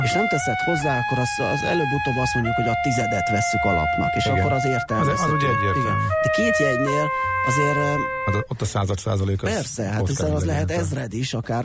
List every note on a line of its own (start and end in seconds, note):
0.00 0.39 F5
0.39 0.80 F#5
0.81 2.43 G#5
2.44 4.87 F5
4.89 6.09 C#5
6.09 6.86 D#5
6.86 8.48 C5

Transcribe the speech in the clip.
és nem teszed hozzá, akkor az, az előbb-utóbb azt mondjuk, hogy a tizedet vesszük alapnak, és Igen. akkor az értelmezhető. Az- az ugye egyértelmű. Igen. De két jegynél azért Hát ott a század százalék az Persze, hát hiszen az lehet ezred is, akár,